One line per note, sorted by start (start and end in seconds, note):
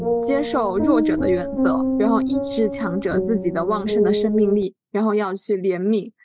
0.00 0.77 A#3
0.78 1.17 D#4
1.19 1.56 C#4
1.56 2.31 C4
2.31 3.08 C#4
3.11 3.86 F#3
3.86 4.63 G#3